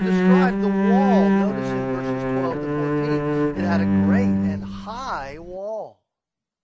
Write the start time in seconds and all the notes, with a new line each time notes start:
0.00 F#3
0.49 G3
1.48 C3
2.53 D3
3.55 G2